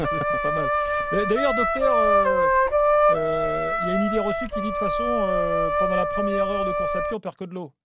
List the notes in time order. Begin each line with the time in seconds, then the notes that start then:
0.03 D5
1.34 E5
1.80 D5
2.24 C5
2.70 D5
3.14 E5
4.51 D5